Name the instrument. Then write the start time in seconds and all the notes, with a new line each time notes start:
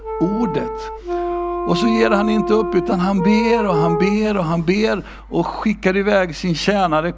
saxophone
0.00 A4
1.01 F4
3.16 A#4
3.66 G#4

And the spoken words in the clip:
ordet. Och så ger han inte upp, utan han ber och han ber och han ber och skickar iväg sin tjänare.